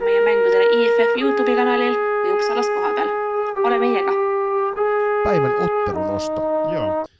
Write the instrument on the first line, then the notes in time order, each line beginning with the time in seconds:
trombone
0.00 A#4
1.20 G#4
3.55 G4
4.76 G#4
5.94 D#4